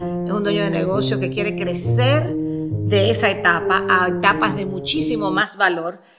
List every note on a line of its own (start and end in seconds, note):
0.00 0.44 F3
0.44 0.89 E3
0.92 1.36 C3
1.36 1.81 F3
1.83 2.25 A#2
2.25 2.70 D#3
2.70 3.15 G#2
3.15 3.60 G#3
3.60 4.05 G3
4.06 4.28 F3
4.29 4.47 D#3
4.47 4.92 C#3
4.96 5.41 D#3